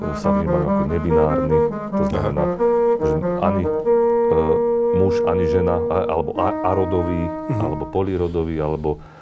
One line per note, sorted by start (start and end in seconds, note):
0.00 0.21 G#3
0.22 0.43 G3
0.46 0.65 F3
0.65 0.86 G3
0.86 1.08 G#3
1.08 1.28 A#3
1.28 1.48 C4
1.48 1.69 A#3
1.69 1.91 G#3
1.91 2.12 G3
2.12 2.33 G#3
2.36 2.57 F3
2.57 2.98 A#3
2.98 3.19 D#3
3.21 3.41 F3
3.41 3.62 G3
3.62 3.83 D#3
3.83 6.34 A#3
6.34 8.03 D#4